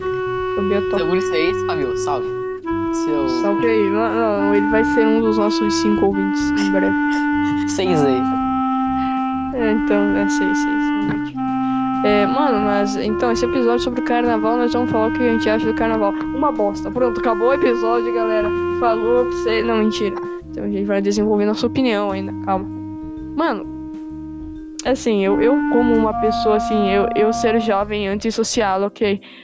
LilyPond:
\new Staff \with { instrumentName = "clarinet" } { \time 4/4 \tempo 4 = 69 fis'2. e'4~ | e'4 d'4 e'4 d'4~ | d'4 c'2 d'4~ | d'4 c'2 f'4 |
dis'2.~ dis'8 f'8~ | f'2.~ f'8 dis'8~ | dis'1~ | dis'4 d'4 ais2 | }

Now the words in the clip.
O Fabio é top. Seu isso aí, Fabio, salve. Seu Salve aí. Não, não, ele vai ser um dos nossos cinco ouvintes em breve. seis aí. É, então, é, sei, sei, sei, realmente. É, mano, mas então, esse episódio sobre o carnaval, nós vamos falar o que a gente acha do carnaval. Uma bosta. Pronto, acabou o episódio, galera. Falou pra você. Não, mentira. Então a gente vai desenvolver nossa opinião ainda, calma. Mano, assim, eu, eu como uma pessoa assim, eu, eu ser jovem antissocial, ok.